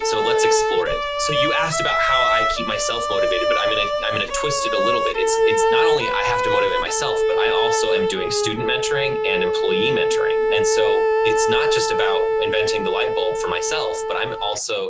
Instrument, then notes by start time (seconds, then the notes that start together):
violin
0.00 A4
0.86 D5
1.70 E5
2.56 D5
4.29 C#5
5.14 A4
6.00 B4
6.86 A4
8.14 G#4
8.55 A4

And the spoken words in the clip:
So let's explore it. So you asked about how I keep myself motivated, but I'm gonna I'm gonna twist it a little bit. It's it's not only I have to motivate myself, but I also am doing student mentoring and employee mentoring. And so it's not just about inventing the light bulb for myself, but I'm also